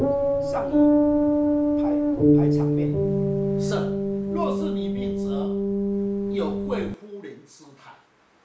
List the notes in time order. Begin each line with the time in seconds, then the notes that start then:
0.00 C#4
0.71 D4
2.19 D3
2.92 G3